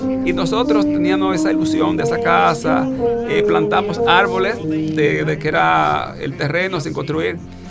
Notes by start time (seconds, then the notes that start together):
0.00 C4
0.64 D4
1.29 D#4
1.97 A#3
2.64 C4
2.98 A#3
3.28 G#3
3.96 A#3
4.59 D#3